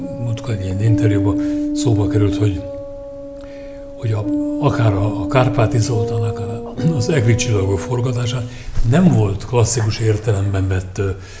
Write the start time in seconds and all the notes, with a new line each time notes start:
0.00 C#4
0.85 D4
2.52 C#4
4.22 D4
5.91 A#3
6.77 B3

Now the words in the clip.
múltkor egy ilyen interjúban szóba került, hogy hogy a, akár a, a Kárpáti Zoltán, az Egri csillagok forgatásán nem volt klasszikus értelemben vett ö,